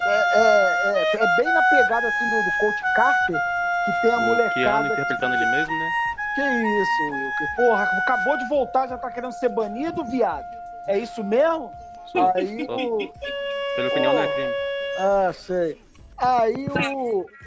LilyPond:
\new Staff \with { instrumentName = "clarinet" } { \time 4/4 \tempo 4 = 127 f''2 dis''8 f''8 fis''4 | gis''2 fis''4 f''4~ | f''2. fis''4 | ais''4 gis''4 ais''4 gis''4 |
fis''2 f''2~ | f''1~ | f''1 | cis''1 | }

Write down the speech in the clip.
É, é, é, é bem na pegada assim do, do Coach Carter, que tem a O Keanu molecada. interpretando ele mesmo, né? Que isso, Wilker? Porra, acabou de voltar, já tá querendo ser banido, viado. É isso mesmo? Aí o. Pela opinião, não é crime. Ah, sei. Aí o.